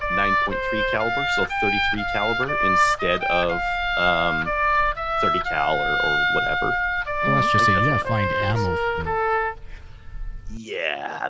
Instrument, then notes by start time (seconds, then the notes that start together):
oboe
0.00 D5
0.50 C5
0.98 F5
1.49 G5
1.97 F5
2.47 D5
2.98 D#5
3.20 G5
3.48 F5
4.45 D5
4.95 E5
5.44 F5
7.05 D5
8.04 C5
8.54 A#4
9.05 A4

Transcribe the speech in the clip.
9.3 caliber, so 33 caliber instead of um, 30 cal or, or whatever. Well, that's Mhm. just think it. You gotta find that is. ammo for it. Yeah,